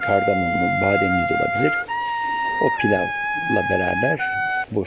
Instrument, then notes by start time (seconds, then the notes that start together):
trumpet
0.00 F5
1.87 A#5
2.77 G#5
4.18 F#5